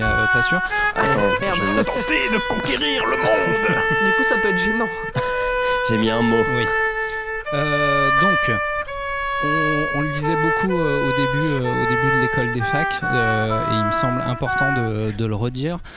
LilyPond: \new Staff \with { instrumentName = "oboe" } { \time 4/4 \tempo 4 = 129 fis'4. gis'8 a'8 b'8 cis''4 | b'2 a'2~ | a'2. b'4~ | b'4 a'2. |
d''2. cis''4~ | cis''2 a'4 b'4~ | b'4 a'2 g'4 | fis'4 e'2 fis'4 | }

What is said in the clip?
euh, pas sûr. Attends, Merde. je note. Tenter de conquérir le monde Du coup, ça peut être gênant. j'ai mis un mot. Oui. Euh, donc, on, le disait beaucoup euh, au début, euh, au début de l'école des facs, euh, et il me semble important de, le redire.